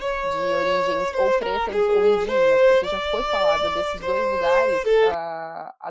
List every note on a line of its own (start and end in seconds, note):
0.00 1.13 C#5
1.13 1.41 C5
1.41 1.70 A#4
1.72 2.28 G#4
2.28 2.83 C5
2.83 3.97 D5
4.01 4.84 C5
4.84 5.13 A4